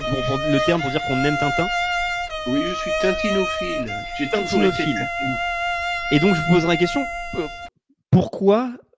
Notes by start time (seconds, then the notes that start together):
0.00 D#5
0.78 F5
2.29 D#5
3.87 F5